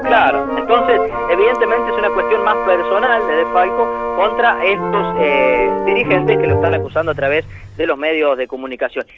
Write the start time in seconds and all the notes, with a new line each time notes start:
0.00 C4 D#4 D#5 G5
0.22 C#4 G#4 F5
0.44 C4 A#4 D#5
0.64 A#3 C4 C5 F5
0.88 A3
1.09 A#3 F4 A#4 D5
4.72 F3 A4 C5
4.93 E4
5.16 F#3 D4 D5
5.56 G3 A#4
5.81 G4
6.03 D3 C4 F#4 A4
6.23 A#3 G4
6.46 G2 D4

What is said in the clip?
Claro, entonces evidentemente es una cuestión más personal de De Falco contra estos eh, dirigentes que lo están acusando a través de los medios de comunicación.